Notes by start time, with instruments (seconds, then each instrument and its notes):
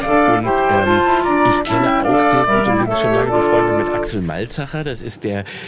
0.00 clarinet A4, oboe D5, flute F5
0.07 bassoon D4
0.42 bassoon E4, clarinet G4, oboe C5, flute G5
0.83 bassoon F4, clarinet F4, flute A5
1.05 bassoon E4
1.23 bassoon D4, oboe D5, flute A#5
1.64 bassoon C#4, clarinet E4, oboe E5, flute A5
1.85 flute G5
2.03 bassoon D4, clarinet A4, oboe D5, flute F5
2.45 bassoon G3, clarinet A#4, flute E5
2.65 clarinet E4, flute F5
2.77 flute G5
2.85 bassoon A3, clarinet A4, oboe C#5, flute E5
3.08 clarinet G4
3.24 bassoon D3, clarinet F4, oboe A4, flute D5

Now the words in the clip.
Und ähm, ich kenne auch sehr gut und bin schon lange befreundet mit Axel Malzacher. Das ist der,